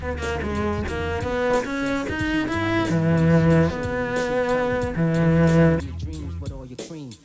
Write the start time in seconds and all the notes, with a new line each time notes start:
0.01 B3
0.18 A#3
0.42 G#3
0.87 A#3
1.23 B3
1.64 C#4
2.09 D#4
2.48 E4
2.89 E3
3.70 B3
4.96 E3